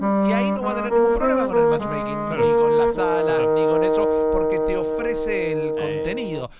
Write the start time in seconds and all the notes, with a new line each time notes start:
0.00 G3
0.61 G#3
0.89 A#3
1.19 C4
1.51 A#3
1.78 G#3
2.36 A#3
2.94 D#3